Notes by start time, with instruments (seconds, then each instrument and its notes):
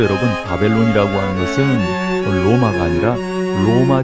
0.00 cello C4, viola G#4, violin D#5 G#5
0.46 cello C#4, violin C#5 F5
1.13 cello B3
1.35 cello A3, viola C#4, violin F#5
1.60 cello G#3
1.78 cello F#3, viola F#4, violin A5
2.21 cello C#4, violin G#5
2.68 cello C#3, viola F4
3.11 cello F#3, viola F#4, violin A#5
3.58 viola F4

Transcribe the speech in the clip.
여러분 바벨론이라고 하는 것은 로마가 아니라 로마